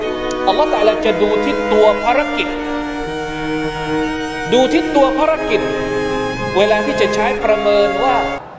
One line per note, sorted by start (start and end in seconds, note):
0.00 0.53 B3
0.00 2.04 D#4
0.00 1.02 F#4
0.00 1.02 D#5
0.54 1.02 A#3
1.02 2.01 G#3
1.02 2.04 B4
1.02 2.58 F5
2.01 3.03 A#3
2.01 3.07 D4
2.01 5.34 A#4
2.58 5.35 F#5
3.06 4.06 D#3
3.06 6.37 D#4
4.06 5.33 D#4
5.35 6.36 C4
5.35 6.35 G#4
5.35 7.39 G#5
6.35 7.37 G#3
6.35 8.38 G#4
6.35 7.37 C5
7.37 8.38 C#4
7.37 8.38 C#5
7.37 8.38 F5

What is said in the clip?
อัลลอฮฺตะลาจะดูที่ตัวภารกิจดูที่ตัวภารกิจเวลาที่จะใช้ประเมินว่า